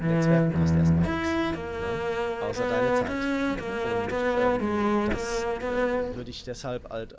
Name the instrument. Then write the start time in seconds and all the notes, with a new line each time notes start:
cello
0.00 E3
0.54 E2
1.04 E4
1.54 A#3
2.54 B3
3.07 C#4
3.59 A#3
4.10 B3
4.60 G#3
5.13 A#3
5.60 B3